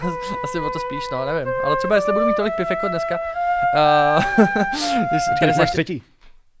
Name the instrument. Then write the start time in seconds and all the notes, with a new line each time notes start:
flute
0.00 B4
1.44 C5
1.93 D5
2.39 E5
3.33 F5
3.83 G5
4.79 F5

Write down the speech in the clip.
asi o to spíš, no, nevím. Ale třeba jestli budu mít tolik piv jako dneska. Uh, když, máš třetí.